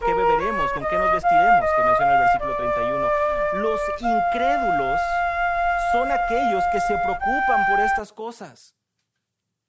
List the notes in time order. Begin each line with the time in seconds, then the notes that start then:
0.01 A#4
0.39 C#5
0.80 D#5
1.22 F5
1.61 D#5
1.98 F5
2.39 D5
4.01 F5
7.19 G5